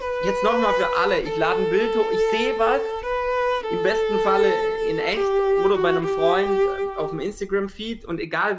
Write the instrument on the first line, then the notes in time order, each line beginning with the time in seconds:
violin
0.00 B4
1.24 A4
3.02 B4
3.62 A4
5.15 G4
5.74 F#4
6.02 G4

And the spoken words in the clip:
jetzt nochmal für alle, ich lade ein Bild hoch, ich sehe was, im besten Falle in echt oder bei einem Freund äh, auf dem Instagram-Feed und egal